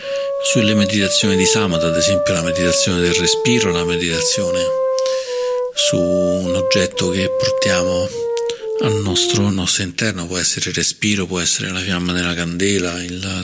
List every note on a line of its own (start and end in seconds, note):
0.00 0.95 C#5
0.98 1.21 D5
1.21 1.69 A4
1.69 2.39 D5
2.39 2.87 C#5
2.87 4.06 A4
4.09 4.30 B4
4.30 5.24 C5
5.24 5.72 B4
5.75 6.43 D5
6.43 6.90 C5
6.92 7.15 B4
7.15 8.11 C5
8.11 8.58 A#4
8.59 9.04 A4
9.04 9.52 F4